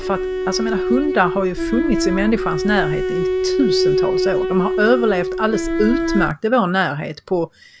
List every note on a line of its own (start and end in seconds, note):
0.00 1.56 F#4
1.56 2.35 E4
2.35 5.51 F#4
5.51 6.30 E4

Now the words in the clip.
För att alltså, mina hundar har ju funnits i människans närhet i tusentals år. De har överlevt alldeles utmärkt i vår närhet på